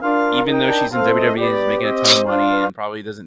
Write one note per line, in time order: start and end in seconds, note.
0.00 0.45 D4
0.00 0.47 F4
0.00 0.91 A#4
0.00 0.45 F5
0.45 0.90 D#4
0.45 0.67 D#4
0.45 0.91 G5
0.67 0.89 D4
0.91 1.38 A3
0.91 1.36 C4
0.91 1.37 C5
0.91 1.13 F5
1.13 1.36 D#5
1.36 1.81 B3
1.36 2.26 G4
1.36 1.77 D5
1.36 1.81 D5
1.77 2.26 C4
1.77 2.44 C5
1.77 2.25 D#5
2.26 2.70 D4
2.26 2.70 F4
2.26 2.70 F5
2.49 2.70 B4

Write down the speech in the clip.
even though she's in WWE and is making a ton of money and probably doesn't